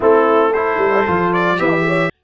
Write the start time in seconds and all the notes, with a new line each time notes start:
0.00 A3 C4 E4 A4
0.51 E4 A4 C5
0.77 G3
1.06 F3 F4
1.33 D5
1.57 E3 G4 B4 E5
1.87 C#5